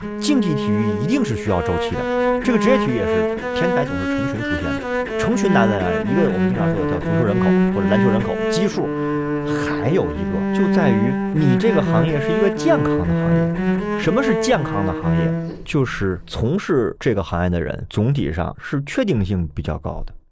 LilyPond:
\new Staff \with { instrumentName = "cello" } { \time 4/4 \tempo 4 = 124 gis2. ais4 | b4 gis4 a4 b4 | cis'4 d'8 cis'8 b8 a8 g4 | a8 g8 fis8 e8 d8 e8 fis4 |
g4 a4 d2~ | d4 g2~ g8 fis8 | g8 e8 a4 d4 e4 | fis8 gis8 a4 dis4 e4 | }